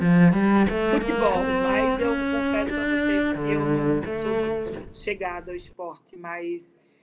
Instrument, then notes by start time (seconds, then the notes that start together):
cello
0.00 F3
0.32 G3
0.69 A3
1.01 A#3
1.34 C4
1.99 C#4
2.69 D4
3.35 D3
4.05 A3